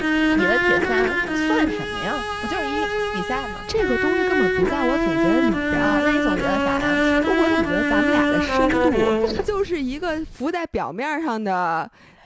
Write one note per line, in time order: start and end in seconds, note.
0.00 0.38 D#4
0.38 0.81 F4
0.84 1.06 F#4
1.07 1.27 F4
1.27 1.67 D#4
1.67 3.79 G#4
3.79 4.64 F#4
4.68 5.52 E4
5.52 6.37 D4
6.39 6.80 C#4
6.80 7.22 D4
7.22 7.64 E4
7.64 8.48 D4
8.48 8.69 C4
8.72 8.92 B3
8.92 9.34 A3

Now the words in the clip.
比了铁三，这算什么呀？不就是一比赛吗？这个东西根本不在我总结里边啊。那你总结的啥呀？我怎么觉得咱们俩的深度就是一个浮在表面上的。